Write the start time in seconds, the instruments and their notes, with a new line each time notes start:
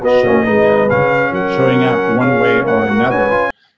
0.00 tuba B3, trombone B3, horn F#4, trumpet D#5
0.24 tuba A#3, trombone C#4
0.43 tuba G#3, trombone D#4, horn B4
0.89 tuba C#3, trombone C#4, trumpet F5
1.31 tuba F#3, horn A#4, trumpet F#5
2.19 tuba C#4, horn G#4, trumpet F5
2.62 tuba A#3, horn C#5, trumpet F#5
2.87 trombone F#4, horn A#4
3.07 tuba C#4, horn B4, trumpet G#5
3.29 trombone F4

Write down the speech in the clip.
showing um, showing up one way or another,